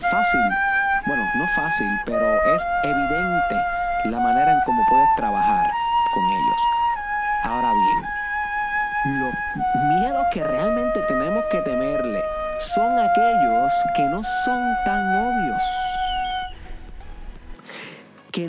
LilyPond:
\new Staff \with { instrumentName = "flute" } { \time 4/4 \tempo 4 = 116 f''4 g''4 gis''2 | dis''4 f''2. | fis''4 a''4 gis''4 ais''4~ | ais''4. gis''4 ais''4 gis''8~ |
gis''2~ gis''8 fis''4 f''8 | dis''1~ | dis''8 f''2. fis''8~ | fis''1 | }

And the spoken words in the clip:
fácil. Bueno, no fácil, pero es evidente la manera en cómo puedes trabajar con ellos. Ahora bien, los miedos que realmente tenemos que temerle son aquellos que no son tan obvios. Que